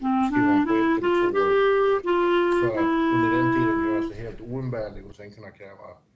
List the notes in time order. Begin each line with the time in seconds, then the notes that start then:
0.00 C4
0.30 D4
0.65 E4
1.00 F4
1.32 G4
2.03 F4
2.73 E4